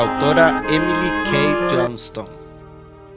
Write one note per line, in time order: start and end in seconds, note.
0.00 0.63 G#2
0.00 0.62 C4
0.00 0.61 D#4
0.00 0.62 G#4
0.61 1.23 G#3
0.61 1.25 D#4
0.61 1.87 G#4
0.61 1.26 C5
1.23 1.54 G3
1.23 1.87 F4
1.23 1.87 D5
1.58 1.87 F3